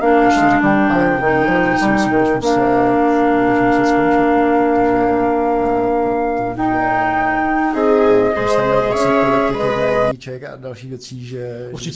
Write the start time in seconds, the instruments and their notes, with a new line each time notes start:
0.00 bassoon A#3, clarinet D4, viola A#4, flute F5
0.35 bassoon G#3
0.61 bassoon G3, flute G5
0.91 bassoon F3
1.19 bassoon D#3, clarinet D#4
1.47 bassoon F3
1.80 bassoon G3
2.09 bassoon D#3
2.40 bassoon A#3, clarinet D4, flute F5
6.54 clarinet D#4, bassoon D#4, flute G5
7.73 bassoon C4, viola G#4, flute D#5
8.33 bassoon G#3, clarinet G#4, viola C5
8.91 bassoon C#4, viola C#5, flute E5
9.53 bassoon G#3, viola B4, flute D#5